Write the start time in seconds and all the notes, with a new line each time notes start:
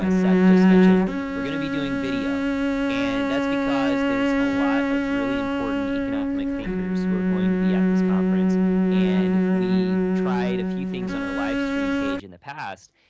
0.00 F#3
1.07 C#4
6.66 F#3
11.08 C#4